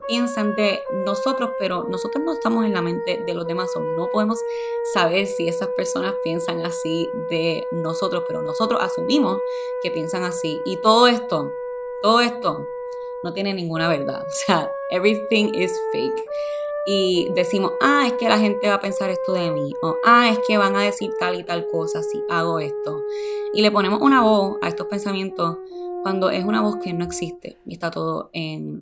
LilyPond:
\new Staff \with { instrumentName = "horn" } { \time 4/4 \tempo 4 = 70 cis''4 c''4 ais'2 | b'4 ais'4 b'2~ | b'1~ | b'1 |
cis''2 a'4 d''4 | b'2 c''4 b'4~ | b'8 a'8 gis'2.~ | gis'4. fis'8 f'2 | }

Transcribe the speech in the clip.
piensan de nosotros, pero nosotros no estamos en la mente de los demás o no podemos saber si esas personas piensan así de nosotros, pero nosotros asumimos que piensan así. Y todo esto, todo esto no tiene ninguna verdad. O sea, everything is fake. Y decimos, ah, es que la gente va a pensar esto de mí, o ah, es que van a decir tal y tal cosa si hago esto. Y le ponemos una voz a estos pensamientos cuando es una voz que no existe y está todo en